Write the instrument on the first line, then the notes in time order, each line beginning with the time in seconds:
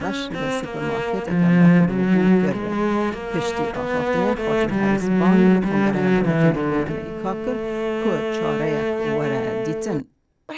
cello
0.00 C#4
0.34 C4
0.64 A#3
1.30 F3
1.88 F#3
2.53 G#3
3.12 A#3
3.74 B3
4.37 A3
4.70 G3
5.00 F#3
5.64 G3
5.93 F#3
6.24 E3
6.55 D3
6.87 A3